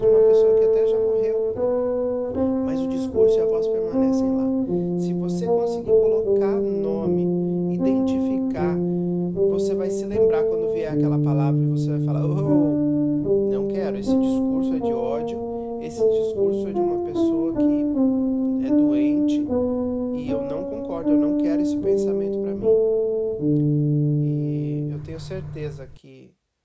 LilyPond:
\new Staff \with { instrumentName = "tuba" } { \time 4/4 \tempo 4 = 77 a2 b4 c'4 | a4 c'4 f4 ais8 a8 | g4 f4 c'4 f4 | g4 a4 d2 |
d'4 g4 c'4 ais4~ | ais8 a8 g8 f'8 e'8 d'8 c'4 | d'4 b4 cis'4 d'4 | g4 a4 d2 | }